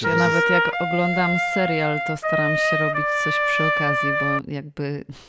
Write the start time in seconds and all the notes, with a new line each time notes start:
0.03 A#4
0.72 F5
2.22 D#5
2.94 D5